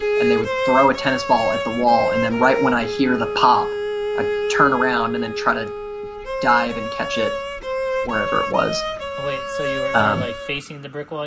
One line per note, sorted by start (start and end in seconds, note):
0.00 0.44 G#4
0.44 0.90 C5
0.93 1.86 C#5
1.86 2.30 C5
2.30 2.76 A#4
2.79 6.24 G#4
6.24 6.68 C5
6.68 7.60 C#5
7.62 8.08 C5
8.09 8.53 C#5
8.53 8.99 D#5
8.99 10.59 C#5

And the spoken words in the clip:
and they would throw a tennis ball at the wall and then right when I hear the pop, I'd turn around and then try to dive and catch it wherever it was. Oh, wait, so you were, you Um, like facing the brick wall?